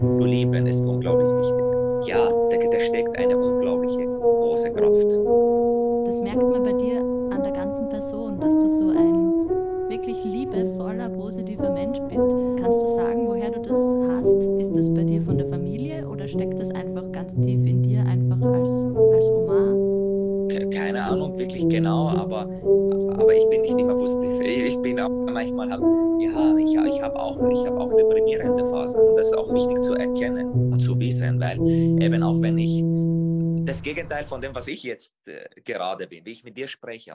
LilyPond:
\new Staff \with { instrumentName = "tuba" } { \time 4/4 \tempo 4 = 57 b,4 b4 ais4 b4 | ais8 gis8 ais4 b4 cis'4 | dis'8 e'8 fis'4 fis4 cis'8 b8 | ais4 b8 g8 e8 cis4 fis8~ |
fis8 b,4 b8 a8 g4. | fis8 e8 fis8 g8 a8 b4.~ | b8 e'8 dis'8 cis'8 b8 a8 b8 a8 | b4 b,4 e2 | }